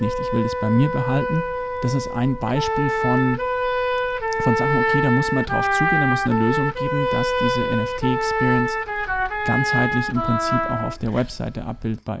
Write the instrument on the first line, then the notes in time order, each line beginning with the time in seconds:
oboe
0.00 B4
2.54 A4
3.38 B4
4.21 A4
5.48 G4
6.29 A4
6.75 B4
8.01 A4
8.86 G#4
9.07 F#4
9.29 G#4
10.14 E4